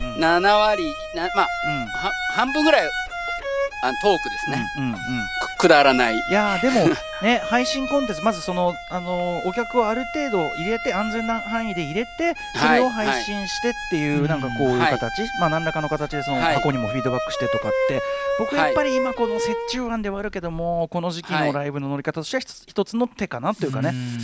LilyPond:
\new Staff \with { instrumentName = "violin" } { \time 4/4 \tempo 4 = 97 dis''2 f''4 fis''4 | gis''8 fis''8 f''8 cis''8 gis''2 | fis''4 f''2 dis''4~ | dis''2 f''2~ |
f''1 | gis''2. g''4~ | g''2 f''4 dis''4 | cis''8 c''8 cis''4 c''4 ais'4 | }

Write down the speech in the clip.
ん。7割、なまうんあ、は半分ぐらい あトークですね。うんうんうん。くくだらない。いやーでもね 配信コンテンツまずそのあのーお客をある程度入れて安全な範囲で入れてそれをはい配信してっていう、はい。なんかこういうはい。形、まあ何らかの形でそのはい。過去にもフィードバックしてとかって。僕やっぱり今この折衷案ではあるけどもこの時期のライブの乗り方としては一つ一つの手かなというかね、思